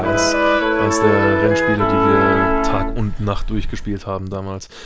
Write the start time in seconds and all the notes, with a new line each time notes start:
0.00 G#3 E4 B4 E5
0.32 D5
0.59 A3 C#5
0.88 A4
1.16 E3 B4
1.49 G#4
1.77 A2 C#4 E4 A4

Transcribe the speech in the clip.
Eins, eins der Rennspiele, die wir Tag und Nacht durchgespielt haben damals.